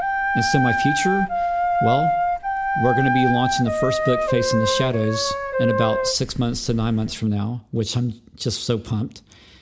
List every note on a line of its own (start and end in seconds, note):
0.00 1.26 G5
1.28 2.39 F5
2.42 3.65 G5
3.65 4.27 D#5
4.27 4.90 C5
4.91 5.52 C#5
5.52 6.15 C5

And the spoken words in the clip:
And so my future, well, we're going to be launching the first book, Facing the Shadows, in about six months to nine months from now, which I'm just so pumped.